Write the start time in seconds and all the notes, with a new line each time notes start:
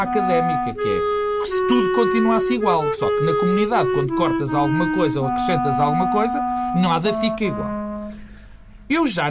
0.00 B3
0.74 G#4
1.47 F#4
2.57 G#4
2.77 A4
2.97 G#4
3.70 F#4
4.06 E4
4.43 D#4
5.17 B3
7.02 A3
7.38 G#3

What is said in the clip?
académica, que é se tudo continuasse igual. Só que na comunidade, quando cortas alguma coisa ou acrescentas alguma coisa, nada fica igual. Eu já